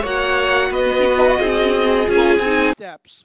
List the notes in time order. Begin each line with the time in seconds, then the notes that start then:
0.00 A#3 F#4 C#5 F#5
0.70 B3 B4 D#5
1.38 C4 G#4
2.04 C#4 F4 G#5
2.39 C4
2.45 D#4